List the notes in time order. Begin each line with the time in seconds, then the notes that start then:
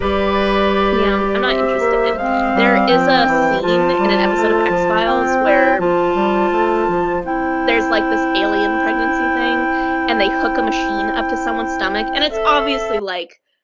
0.00 G3 G4 B4 D5
1.42 C4 C5 E5
1.79 A#3
2.17 G#3 C4 F5
2.53 G3
2.88 F3 G5
3.26 E3
3.59 F3 F4 A5
3.98 G3
4.36 A3
4.69 F3
5.06 C4 G5
5.41 E4
5.77 F3 F4 A5
6.14 G3
6.51 A3
6.87 F3
7.23 C4 E4 G5
12.29 A4 E5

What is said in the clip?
Yeah, I'm not interested. There is a scene in an episode of X Files where there's like this alien pregnancy thing and they hook a machine up to someone's stomach and it's obviously like